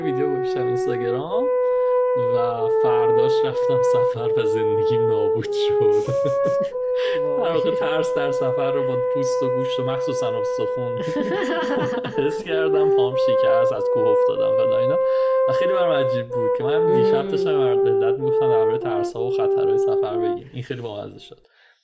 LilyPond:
\new Staff \with { instrumentName = "horn" } { \time 4/4 \tempo 4 = 94 fis'2 b'2 | a'4. b'4 a'4.~ | a'8 gis'4 cis''4 b'4.~ | b'1~ |
b'2. a'8 g'8~ | g'8 c''4 b'4 c''4.~ | c''4. b'8 a'4 g'4~ | g'8 a'4 f'8 g'4. f'8 | }